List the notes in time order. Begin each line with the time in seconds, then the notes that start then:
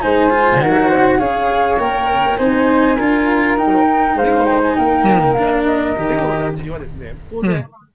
0.00 G#3 D#4 C5 G#5
0.30 F4
0.60 D#4 F#4 A#4 F#5
0.88 C5
1.19 C#4 G#4 C#5 F5
1.78 A#3 A#4 G5
2.37 C4 D#4 C5 G#5
2.96 D4 F4 A#4
3.57 D#4 G5
4.14 G#3 C5 F5
4.45 G5
4.62 G#5
4.76 A#3 A#4 G5
5.33 D4 F5
5.64 D#5
5.95 D#3 G4